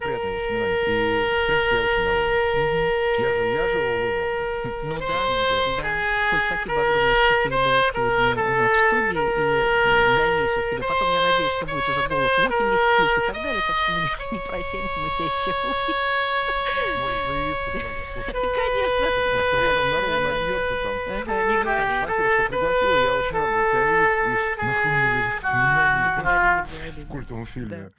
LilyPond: \new Staff \with { instrumentName = "oboe" } { \time 4/4 \tempo 4 = 72 ais'1~ | ais'2 c''4 gis'4 | ais'4 c''8 ais'8 a'4 ais'4~ | ais'4 c''4 cis''8 c''8 ais'4 |
dis''4 cis''2.~ | cis''2 b'2~ | b'4. a'8 g'8 a'8 b'4 | a'4. gis'4 fis'4 f'8 | }